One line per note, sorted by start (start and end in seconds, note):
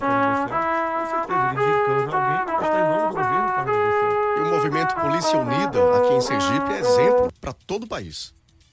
0.00 0.50 C#4
0.50 1.28 E4
1.29 1.55 F#4
1.56 2.08 G#4
2.12 2.47 F#4
2.47 2.60 E4
2.61 3.13 D#4
3.16 3.66 F#4
3.66 4.71 G#4
4.71 4.96 F#4
4.96 5.22 E4
5.22 5.46 D#4
5.46 5.72 C#4
5.72 6.25 B3
6.28 6.79 C#4
6.80 7.29 B3